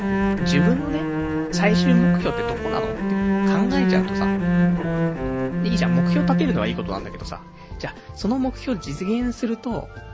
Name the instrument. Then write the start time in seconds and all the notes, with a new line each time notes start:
cello
0.00 G3
0.40 F3
0.77 D#3
1.52 F3
2.20 A#3
2.57 A3
2.99 G3
3.68 F#3
4.05 G3
4.40 F3
4.82 E3
5.15 C3
5.50 F3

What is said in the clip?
自分のね、最終目標ってどこなのって考えちゃうとさ。いいじゃん、目標立てるのはいいことなんだけどさ。じゃあ、その目標実現すると、